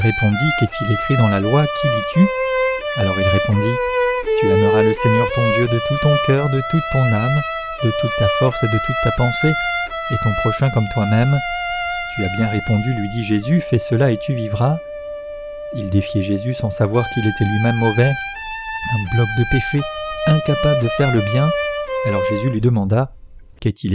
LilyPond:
\new Staff \with { instrumentName = "violin" } { \time 4/4 \tempo 4 = 85 g''8 f''8 e''4 d''4 c''4 | d''4 b'4 a'4 b'8 cis''8 | d''4 e''2 d''4 | e''4 f''4 e''4 f''4~ |
f''2. d''4~ | d''1 | g''2 a''4 g''4 | dis''4 d''8 dis''16 f''16 d''4 c''4 | }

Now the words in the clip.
répondit Qu'est-il écrit dans la loi? Qui lis-tu? Alors il répondit Tu aimeras le Seigneur ton Dieu de tout ton cœur, de toute ton âme, de toute ta force et de toute ta pensée, et ton prochain comme toi-même. Tu as bien répondu, lui dit Jésus, fais cela et tu vivras. Il défiait Jésus sans savoir qu'il était lui-même mauvais, un bloc de péché, incapable de faire le bien. Alors Jésus lui demanda Qu'est-il